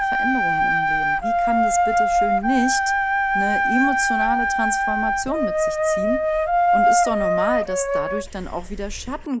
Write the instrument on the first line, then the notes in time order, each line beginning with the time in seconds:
flute
0.00 G5
1.21 F5
2.42 G5
5.27 D#5
6.46 F5
7.04 D#5
7.66 C#5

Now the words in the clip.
Veränderungen im Leben. Wie kann das bitte schön nicht eine emotionale Transformation mit sich ziehen? Und ist doch normal, dass dadurch dann auch wieder Schatten